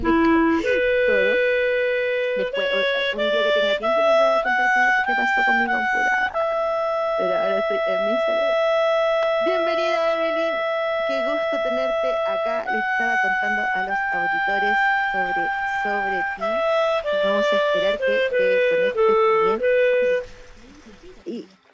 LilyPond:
\new Staff \with { instrumentName = "clarinet" } { \time 4/4 \tempo 4 = 95 e'4 b'2. | cis''4 d''4 e''4 fis''4 | g''4 fis''4 e''2~ | e''1~ |
e''1 | fis''2 g''2~ | g''2 e''4 d''4~ | d''8 c''8 b'4 a'4 b'4 | }